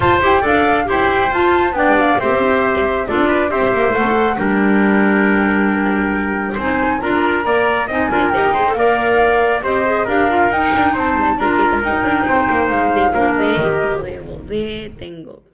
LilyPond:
<<
  \new Staff \with { instrumentName = "flute" } { \time 4/4 \tempo 4 = 137 a''8 g''8 f''4 g''4 a''4 | g''8 f''8 e''2 d''4 | e''4 fis''4 g''2~ | g''2. gis''4 |
ais''2 gis''4 g''4 | f''2 dis''4 f''4 | g''4 a''4 ais''4 g''4~ | g''4 f''4. dis''4. | }
  \new Staff \with { instrumentName = "trumpet" } { \time 4/4 c''4 d''4 c''2 | d''4 c''2 a'8 b'8 | c''2 ais'2~ | ais'2. c''4 |
ais'4 d''4 dis''8 ais'4 c''8 | d''2 c''4 ais'4~ | ais'4 c''4 ais'2 | c''2 ais'2 | }
  \new Staff \with { instrumentName = "clarinet" } { \time 4/4 f'8 g'8 a'4 g'4 f'4 | d'4 g'2 f'4 | g'4 a'4 d'2~ | d'2. dis'4 |
f'4 ais'4 dis'8 f'8 g'8 gis'16 a'16 | ais'2 g'8 gis'8 g'8 f'8 | dis'2 f'4 dis'4~ | dis'2 d'4 g'4 | }
  \new Staff \with { instrumentName = "double bass" } { \time 4/4 f'8 e'8 d'4 e'4 f'4 | b4 c'2 d'4 | c'8 ais8 a4 g2~ | g2. c'4 |
d'4 ais4 c'8 d'8 dis'4 | ais2 c'4 d'4 | dis'8 d'8 c'4 d'4 dis'8 d'8 | c'8 ais8 gis4 ais4 dis4 | }
>>